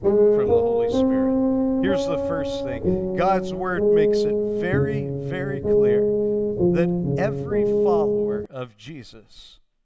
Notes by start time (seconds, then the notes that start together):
0.03 G#3
0.48 A#3
0.92 C4
1.86 C#4
2.84 F#3
3.75 G#3
4.72 C#3
5.62 G#3
6.58 F3
7.04 C#3
7.50 G#3